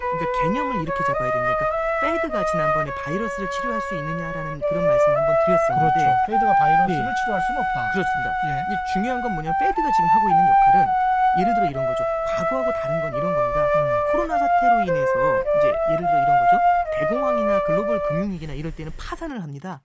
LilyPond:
\new Staff \with { instrumentName = "flute" } { \time 4/4 \tempo 4 = 105 b'4. cis''8 dis''4 e''4 | dis''4 cis''2. | d''4 e''4 fis''4 g''4 | fis''1~ |
fis''8 g''8 a''4 g''4 fis''4 | f''8 e''2~ e''8 d''4~ | d''4 f''4 c''4 d''8 e''8 | f''4. dis''8 d''2 | }